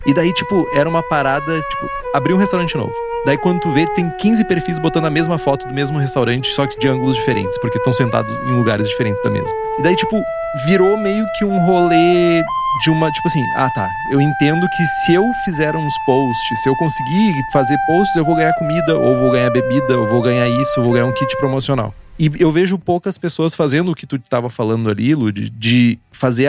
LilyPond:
\new Staff \with { instrumentName = "flute" } { \time 4/4 \tempo 4 = 89 b'2 cis''4 b'4 | ais'4 gis'4 fis'2~ | fis'4. gis'8 a'4 b'4 | cis''4 b'4 a'4 e''4~ |
e''4 f''4 e''8 c'''8 a''4~ | a''4 g''2 a''4~ | a''2 g''4 f''8 e''8 | d''4 c''4 d''4 c''4 | }